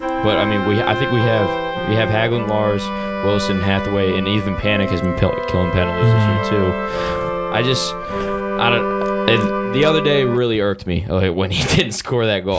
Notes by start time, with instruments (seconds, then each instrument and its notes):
0.00 bassoon C4, clarinet E4, oboe C5, flute G5
0.58 clarinet F4
1.14 bassoon E3, clarinet G4
1.73 bassoon F3
2.31 bassoon G3, oboe B4, flute D5
4.60 bassoon C4, oboe C5, flute E5
5.21 bassoon B3
5.74 bassoon A3, clarinet A4
6.36 bassoon G3
6.89 bassoon F3, flute D5
8.08 bassoon G3, clarinet G4, oboe B4